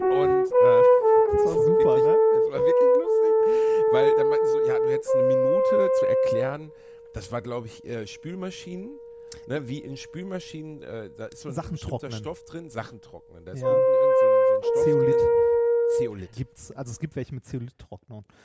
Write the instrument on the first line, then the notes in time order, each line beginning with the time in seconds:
horn
0.00 F#4
0.51 B4
1.01 A4
1.26 G#4
1.52 A4
2.53 B4
3.04 A4
5.06 C5
6.56 A#4
13.61 C5
14.62 A#4